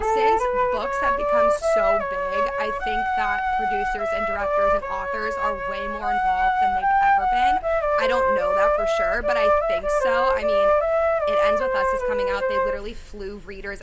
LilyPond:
\new Staff \with { instrumentName = "flute" } { \time 4/4 \tempo 4 = 150 a'4 b'4 cis''4 d''4 | e''4 cis''2 fis''4~ | fis''2 e''4 d''4 | cis''2. fis''4~ |
fis''4 g''4 fis''4 e''8 d''8 | c''4 d''4 e''4 d''4 | e''8 d''8 c''4 d''4 e''4 | d''4 c''4 b'4 c''4 | }